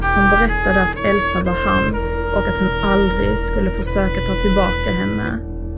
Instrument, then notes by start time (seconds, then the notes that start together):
oboe
0.01 G4
0.48 G#4
0.95 C#5
1.45 C5
1.92 A#4
3.85 B4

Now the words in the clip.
som berättade att Elsa var hans och att hon aldrig skulle försöka ta tillbaka henne.